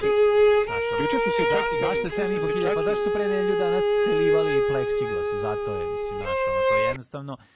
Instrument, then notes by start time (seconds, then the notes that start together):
violin
0.00 G#4
0.67 A#4
2.10 G#4
6.24 C5